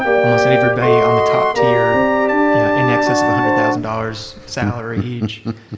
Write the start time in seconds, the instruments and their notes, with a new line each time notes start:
0.00 tuba A#3, trombone G4, horn D5, trumpet G5
0.78 tuba A3, trombone F#4, horn D#5, trumpet C6
1.54 tuba A#3, trombone G4, horn D5, trumpet A#5
1.93 tuba C4
2.28 tuba D4, trumpet A5
3.05 trombone F#4
3.42 horn C5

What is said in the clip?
almost everybody on the top tier, you know, in excess of hundred thousand dollars salary each.